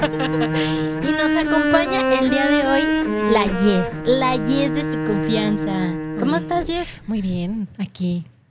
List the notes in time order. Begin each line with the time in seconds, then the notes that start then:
0.00 D#3
1.04 D#4
1.45 D4
1.84 C4
2.27 D4
2.64 D#4
3.05 G#3
3.50 A#3
3.92 D#3